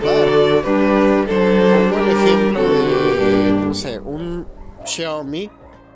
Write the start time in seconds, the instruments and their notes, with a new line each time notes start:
0.00 cello D3, viola F#4, violin A4 D5
0.62 cello G3, violin D4 B4, viola G4
1.26 cello F#3, viola D4, violin A4 C5
1.90 cello G3, violin G4 A#4
2.53 cello D3, viola C4, violin F#4 A4
2.87 viola A#3, violin G4
3.18 cello G2, violin D4